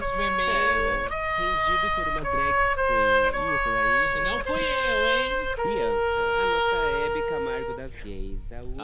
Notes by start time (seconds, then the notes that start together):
0.00 C#5
1.10 D#5
2.23 C#5
2.76 C5
3.32 C#5
4.45 C5
5.57 A#4